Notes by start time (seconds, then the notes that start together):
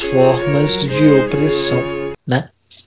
0.00 C#4 F4 G#4 C#5
0.18 C4
0.41 A#3 A#4
0.66 F#3
0.88 G#3 D#4 G#4 C5
1.27 C#3 F4 C#5